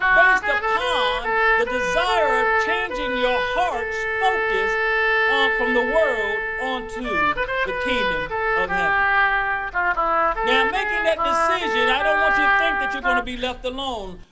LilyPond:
\new Staff \with { instrumentName = "oboe" } { \time 4/4 \tempo 4 = 145 fis'4 gis'8 a'8 b'4 a'4 | b'4 a'2 b'4~ | b'4 a'2.~ | a'1~ |
a'4 d''8. b'16 c''8 b'4. | a'4 g'2~ g'8 f'8 | e'4 a'4 gis'4 e'4 | a'4 g'2~ g'8 f'8 | }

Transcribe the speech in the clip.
based upon the desire of changing your heart's focus on, from the world onto the kingdom of heaven. Now, making that decision, I don't want you to think that you're going to be left alone.